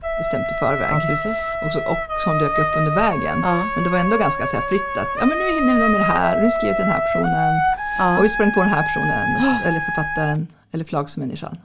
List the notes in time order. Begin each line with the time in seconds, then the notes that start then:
0.02 E5
2.08 D#5
3.10 C#5
5.16 D#5
6.20 E5
7.23 F#5
7.76 G#5